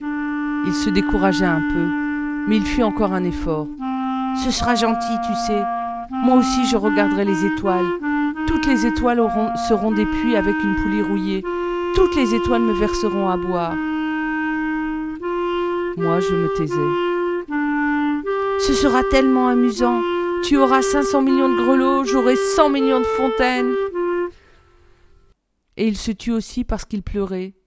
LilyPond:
\new Staff \with { instrumentName = "clarinet" } { \time 4/4 \tempo 4 = 79 d'1~ | d'4 c'4 ais2 | c'4 d'8 dis'8 f'8 d'8 dis'4 | ais4 dis'2 f'4~ |
f'2 dis'2 | f'4 g'4 f'4 d'4 | g'2 f'4 g'4 | f'4 g'4 a'4 g'8 f'8 | }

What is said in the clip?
Il se découragea un peu, mais il fit encore un effort. Ce sera gentil, tu sais. Moi aussi, je regarderai les étoiles. Toutes les étoiles seront des puits avec une poulie rouillée. Toutes les étoiles me verseront à boire. Moi, je me taisais. Ce sera tellement amusant. Tu auras cinq cents millions de grelots, j'aurai cent millions de fontaines. Et il se tut aussi parce qu'il pleurait.